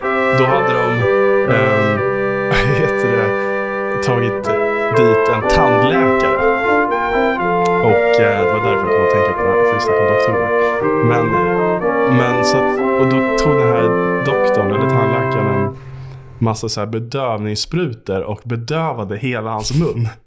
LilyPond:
<<
  \new Staff \with { instrumentName = "trumpet" } { \time 4/4 \tempo 4 = 122 e''4 d''2 e''4 | d''1~ | d''4 e''4 c''4 d''4 | e''4 f''4 g''4 f''4~ |
f''2 dis''4 d''4 | dis''4 d''4 c''2 | d''2 e''2 | d''2 c''2 | }
  \new Staff \with { instrumentName = "horn" } { \time 4/4 c''2 b'4 c''4 | b'1~ | b'2 a'4 g'4~ | g'4 a'4 ais'4 a'4 |
d''4 c''8 ais'8 c''4 ais'4 | c''4 ais'2 a'4 | ais'4 g'2 a'4~ | a'4 g'2. | }
  \new Staff \with { instrumentName = "trombone" } { \time 4/4 g'4 a'4 g'2~ | g'1~ | g'4 e'2 d'4 | c'4. f'4 e'8 f'4 |
ais'4 f'2.~ | f'2 g'4 f'8 dis'8 | cis'4 d'4 c'2~ | c'4 b4 e'2 | }
  \new Staff \with { instrumentName = "tuba" } { \time 4/4 c'4 fis4 g4 c4 | g1~ | g4 gis4 a4 b4 | c'4 a8 d'8 ais8 c'8 f4 |
ais4 a8 g8 a4 ais4 | a4 ais4 dis4 f4 | ais4 b4 c'4 a4 | f4 g4 c2 | }
>>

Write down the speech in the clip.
Då hade de, vad heter det, tagit dit en tandläkare. Och eh, det var därför jag kom att tänka på det här, för vi snackade om doktorer. Men, men så att, och då tog den här doktorn eller tandläkaren en massa så här bedövningssprutor och bedövade hela hans mun.